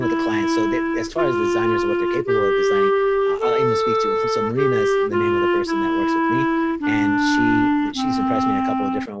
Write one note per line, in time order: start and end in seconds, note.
0.00 1.10 E4
1.15 2.25 F4
2.25 3.38 G4
3.39 4.52 A4
4.55 5.10 G4
5.10 5.66 F4
5.66 6.79 E4
6.79 7.92 D4
7.95 9.06 C4